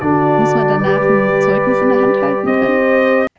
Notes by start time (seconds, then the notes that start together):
0.00 D3 D4 F#4 D5
0.80 G3 G4 B4
2.45 C4 C5 D#5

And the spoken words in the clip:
Muss man danach ein Zeugnis in der Hand halten können?